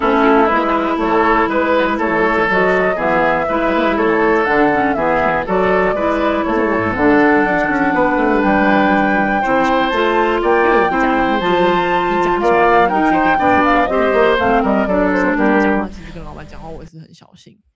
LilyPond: <<
  \new Staff \with { instrumentName = "flute" } { \time 4/4 \tempo 4 = 121 a'4 b'4 cis''4 b'4 | cis''4 dis''4 e''2 | cis''4 fis''4 e''4 d''4~ | d''4 cis''4 fis''2~ |
fis''4 g''2. | a''4 g''2 a''4~ | a''4 f''4 g''4. f''8 | dis''4 f''8 dis''8 d''8 c''8 ais'4 | }
  \new Staff \with { instrumentName = "oboe" } { \time 4/4 e'2 a'4 b'4 | a'2 gis'4 b'4 | a'2 gis'4 a'4 | b'4 a'2. |
b'2. c''4~ | c''4 d''4 c''2~ | c''4 d''4 ais'8 c''8 d''4 | c''4. ais'8 a'4 g'4 | }
  \new Staff \with { instrumentName = "clarinet" } { \time 4/4 cis'4 e'2.~ | e'4 fis'4 b4 e'4~ | e'4 d'8 cis'8 b4 fis'4 | e'2 d'2~ |
d'2. e'4 | f'2 e'4 f'4~ | f'2 dis'4 d'4 | g'4 c'4 d'2 | }
  \new Staff \with { instrumentName = "bassoon" } { \time 4/4 a4 gis4 a4 gis4 | a4 fis4 e4 gis4 | a4 d4 e4 fis4 | gis4 a4 d4 d'8 cis'8 |
b8 a8 g2 c'4 | a4 ais4 c'4 f4~ | f4 ais4 dis'4 b4 | c'8 ais8 a8 g8 fis4 g4 | }
>>